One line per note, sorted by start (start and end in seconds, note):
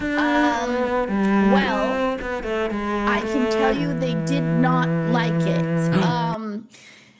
0.00 0.54 D4
0.54 1.08 B3
1.08 1.62 G3
1.64 2.18 C4
2.21 2.43 B3
2.43 2.70 A3
2.70 3.22 G#3
3.22 3.76 A3
3.76 6.33 E3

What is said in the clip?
Um, well, I can tell you they did not like it. um,